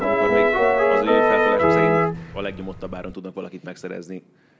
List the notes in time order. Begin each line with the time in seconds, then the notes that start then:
0.00 C#4 E4 G#4 E5
0.28 B3
0.53 A#3 F#4 C#5
0.78 G#4
1.05 B3 A4 B4 D#5
1.58 E3 G#4 E5